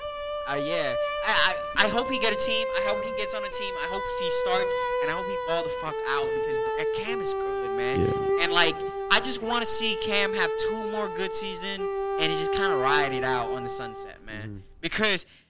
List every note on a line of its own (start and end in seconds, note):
0.00 1.76 D5
1.78 3.51 C5
3.51 5.87 B4
5.88 7.06 A4
7.06 9.41 G4
9.44 11.76 A4
11.76 14.11 G4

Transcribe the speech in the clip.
Uh, yeah, I, I I hope he get a team. I hope he gets on a team. I hope he starts, and I hope he ball the fuck out because uh, Cam is good, man. Yeah. And like, I just want to see Cam have two more good season, and just kind of ride it out on the sunset, man. Mm-hmm. Because